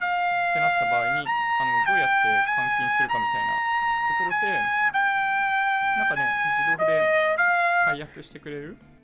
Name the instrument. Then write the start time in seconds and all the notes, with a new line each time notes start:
trumpet
0.00 F5
1.25 A#5
1.85 G5
2.46 G#5
3.08 A#5
4.30 G#5
4.93 G5
6.15 G#5
6.78 D#5
7.37 F5